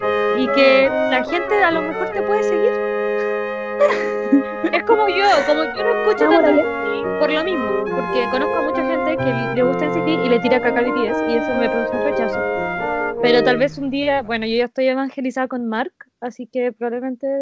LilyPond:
<<
  \new Staff \with { instrumentName = "trumpet" } { \time 4/4 \tempo 4 = 141 dis''4 e''4 fis''4 e''8 dis''8 | e''8 fis''8 dis''2.~ | dis''2.~ dis''8 f''8~ | f''8 fis''4 dis''4 f''4.~ |
f''8 dis''2 gis''4.~ | gis''8 g''8 f''8 g''4 f''4.~ | f''2 g''2 | gis''8 g''8 f''2 dis''4 | }
  \new Staff \with { instrumentName = "horn" } { \time 4/4 c''4 cis''4 dis''4 cis''8 c''8 | cis''8 dis''8 c''2.~ | c''2.~ c''8 cis''8~ | cis''4. c''8 ais'8 gis'4 ais'8~ |
ais'4. gis'4. ais'8 c''8~ | c''2 ais'8 a'4.~ | a'8 ais'2~ ais'8 c''4~ | c''2 ais'8 gis'8 g'4 | }
  \new Staff \with { instrumentName = "trombone" } { \time 4/4 gis'2 dis'4 gis'8 fis'8 | gis'8 a'8 gis'2.~ | gis'1~ | gis'8 ais'4 fis'4 f'8 dis'8 cis'8~ |
cis'4. c'4 f'4.~ | f'4. e'4 c'4.~ | c'8 d'8 dis'8 f'8 dis'2~ | dis'2 d'4 ais4 | }
  \new Staff \with { instrumentName = "tuba" } { \time 4/4 gis4 cis'4 c'4 cis'4 | fis4 gis2.~ | gis2.~ gis8 cis'8~ | cis'8 ais4 gis4 cis'8 c'8 ais8 |
gis8 fis4 gis8 g8 f8 g8 gis8 | ais8 c'4 c4 f4.~ | f8 ais8 c'8 d'8 dis'8 d'8 c'8 ais8 | gis8 g8 gis8 f8 ais4 dis4 | }
>>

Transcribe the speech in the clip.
y Sí. que la gente a lo mejor te puede seguir. es como yo, como yo no escucho Ah, tanto. NCT por lo mismo, porque conozco a mucha gente que le gusta NCT y le tira caca a BTS y eso me produce un rechazo. Pero tal vez un día, bueno, yo ya estoy evangelizada con Mark, así que probablemente